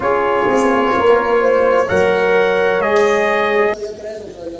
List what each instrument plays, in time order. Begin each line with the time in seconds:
0.00 tuba C#4, trombone F4, horn G#4, trumpet C#5
0.47 tuba C4
0.96 tuba A#3, horn A#4
1.40 horn C5
1.85 tuba F#3, trombone A#4, horn C#5, trumpet F#5
2.79 tuba G#3, trombone G#4, trumpet D#5